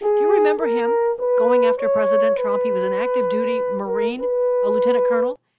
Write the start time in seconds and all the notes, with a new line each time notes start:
0.01 G#4
0.58 A#4
1.18 B4
1.77 C#5
2.36 B4
3.85 A#4
4.19 B4